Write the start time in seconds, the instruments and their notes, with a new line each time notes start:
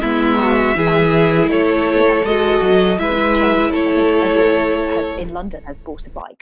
0.00 cello G#3, viola B3, violin E4 E5
0.41 violin F#4
0.75 cello E3, viola E4, violin G#4
1.47 cello A3, violin A4 C#5
2.24 cello G#3, viola F#4, violin D#5
2.61 cello F#3
2.98 cello G#3, viola E4, violin B4 E5
3.71 cello A3, violin A4 C#5